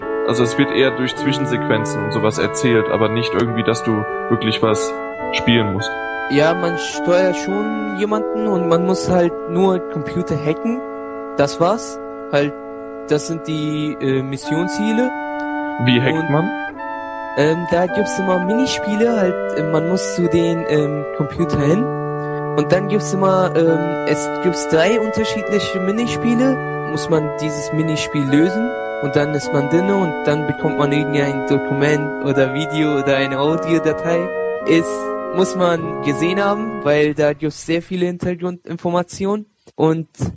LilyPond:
<<
  \new Staff \with { instrumentName = "trumpet" } { \time 4/4 \tempo 4 = 52 a'4. b'8 cis''4 d''4 | e''4 g''4 fis''4 e''4~ | e''1~ | e''8 fis''4. g''8 a''4 g''8 |
fis''8 e''2 d''4.~ | d''8 fis''4 e''4 d''4 e''8~ | e''8 fis''2.~ fis''8 | f''4 dis''2 cis''4 | }
  \new Staff \with { instrumentName = "horn" } { \time 4/4 e'4 fis'8 gis'8 a'2~ | a'2. gis'4 | a'1~ | a'2.~ a'8 d''8~ |
d''4. cis''4 a'4.~ | a'8 d''4 cis''4 a'4.~ | a'8 cis''4 b'8 a'8 gis'4.~ | gis'4 ais'4 gis'8 fis'8 f'4 | }
  \new Staff \with { instrumentName = "trombone" } { \time 4/4 cis'4 d'4 e'4 fis'4 | cis'8 d'8 e'8 cis'8 d'8 cis'8 b4 | cis'1~ | cis'8 d'2 e'4 d'8~ |
d'8 b'4 a'8 g'8 fis'4.~ | fis'8 a'4. g'8 fis'4 e'8~ | e'4. d'4 dis'4.~ | dis'8 cis'4 c'16 ais16 c'4 gis4 | }
  \new Staff \with { instrumentName = "tuba" } { \time 4/4 a4 d4 a4 fis8 g8 | a8 b8 cis'8 a8 d'4 e'4 | a1~ | a8 d'2 cis'4 b8 |
a8 g4 a4 d4.~ | d8 d'4 a4 d4 cis'8~ | cis'8 a4 b4 c'4. | cis'4 fis4 gis4 cis4 | }
>>